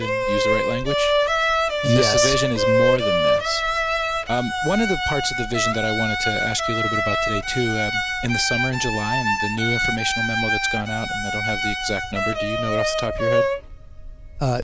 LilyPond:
\new Staff \with { instrumentName = "violin" } { \time 4/4 \tempo 4 = 141 c''2 d''4 e''4 | d''2 c''4 d''4 | e''2 fis''2~ | fis''4 e''8 fis''2 e''8~ |
e''4. fis''2 g''8~ | g''8 a''2 fis''4 g''8~ | g''4. fis''2~ fis''8~ | fis''8 e''8 dis''2 cis''4 | }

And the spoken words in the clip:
and use the right language. And yes. this vision is more than this. Um, one of the parts of the vision that I wanted to ask you a little bit about today, too, um, in the summer in July, and the new informational memo that's gone out, and I don't have the exact number. Do you know it off the top of your head? Uh,